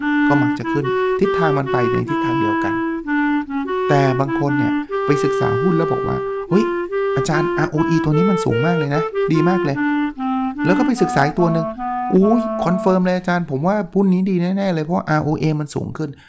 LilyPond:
\new Staff \with { instrumentName = "clarinet" } { \time 4/4 \tempo 4 = 148 d'4. e'8 fis'4 g'4 | fis'4 e'2~ e'8 d'8~ | d'8 cis'8 fis'4. e'8 d'4 | g'1 |
f'4 g'4 f'4 e'4 | a'4 ais'4 a'8 g'8 f'4 | d'4 c'4 d'4 b4 | a4 b4 a2 | }